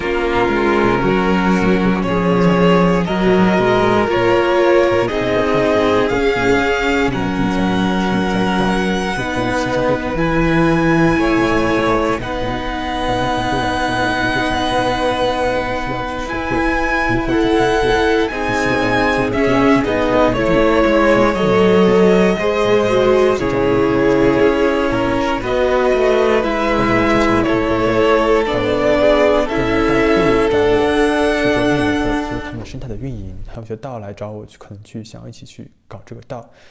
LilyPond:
<<
  \new Staff \with { instrumentName = "violin" } { \time 4/4 \tempo 4 = 59 ais'2 cis''4 dis''4 | cis''4 dis''4 f''4 fis''4~ | fis''2 gis''2 | fis''1 |
gis''4 fis''4 gis''4 e''8 dis''8 | cis''4 dis''2 cis''4~ | cis''4 dis''4 e''4 cis''4 | d''4 e''4 fis''2 | }
  \new Staff \with { instrumentName = "violin" } { \time 4/4 f'4 fis'4 gis'4 ais'4~ | ais'4 gis'2 ais'4~ | ais'4 b'2 cis''4 | b'1~ |
b'4 a'4 gis'2 | cis''2 c''4 gis'4~ | gis'8 ais'8 b'2 a'4~ | a'8 gis'8 a'2. | }
  \new Staff \with { instrumentName = "viola" } { \time 4/4 cis'2. fis'4 | f'4 dis'4 cis'2~ | cis'4 dis'4 e'2 | dis'1 |
e'2 dis'4 cis'8 dis'8 | e'4 a'4 gis'8 fis'8 e'4~ | e'4 fis'4 e'2 | d'4 e'4 d'2 | }
  \new Staff \with { instrumentName = "cello" } { \time 4/4 ais8 gis8 fis4 f4 fis8 gis8 | ais4 c'4 cis'4 fis4~ | fis4 b4 e4 a4 | b1 |
e'2 c'4 cis'8 b8 | a8 gis8 fis4 gis4 cis4 | cis'4 b8 a8 gis4 a4 | b4 cis'4 d'2 | }
>>